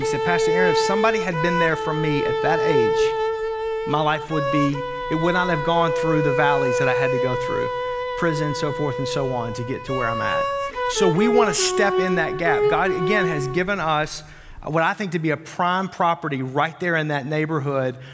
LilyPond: \new Staff \with { instrumentName = "violin" } { \time 4/4 \tempo 4 = 140 a'2. b'4 | a'1~ | a'2 cis''4 b'4~ | b'1~ |
b'1~ | b'2. cis''4~ | cis''4 b'8 a'8 gis'4 fis'4~ | fis'4 gis'4 fis'2 | }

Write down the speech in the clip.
He said, Pastor Aaron, if somebody had been there for me at that age, my life would be, it would not have gone through the valleys that I had to go through, prison, so forth and so on, to get to where I'm at. So we want to step in that gap. God, again, has given us what I think to be a prime property right there in that neighborhood,